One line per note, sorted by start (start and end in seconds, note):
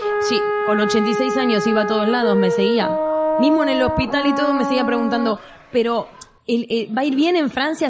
0.00 2.20 G#4
2.20 2.80 A#4
2.80 4.07 D#4
4.10 5.36 C#4